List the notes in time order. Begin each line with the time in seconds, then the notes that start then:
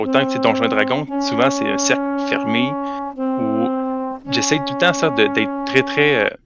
0.00 C4
1.04 C#4
3.13 C4
4.21 C#4